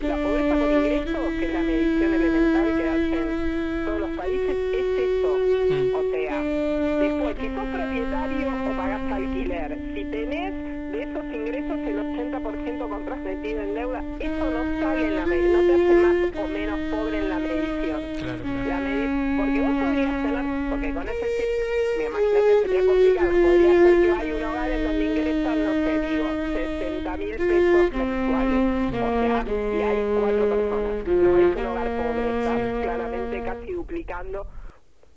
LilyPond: \new Staff \with { instrumentName = "viola" } { \time 4/4 \tempo 4 = 57 d'4 e'2. | fis'2 d'4 c'4~ | c'4 d'2.~ | d'4. dis'4 f'4 dis'8~ |
dis'4. cis'2~ cis'8 | ais'4 gis'8 fis'8 f'4 dis'4~ | dis'2 f'8 c'4 ais8 | gis4. f8 ais2 | }